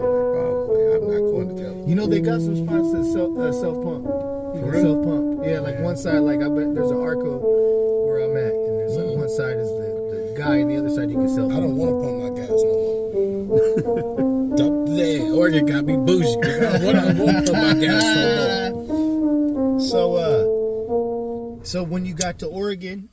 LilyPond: \new Staff \with { instrumentName = "tuba" } { \time 4/4 \tempo 4 = 89 b4 a8 gis8 fis4 e4 | e'4 b4 cis'4 d'4 | cis'4 d'4 b4 a4~ | a2.~ a8 d'8~ |
d'8 c'4 b4 a4 g8 | a8 ais8 c'8 d'4 dis'8 d'8 c'8 | ais4 c'8 d'8 dis'4 ais4 | dis'8 d'8 c'8 ais8 a4 ais4 | }